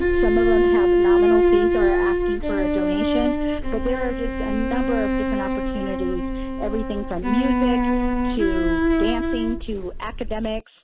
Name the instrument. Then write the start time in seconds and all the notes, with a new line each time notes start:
viola
0.00 F4
2.41 D4
3.62 C4
7.22 B3
8.38 E4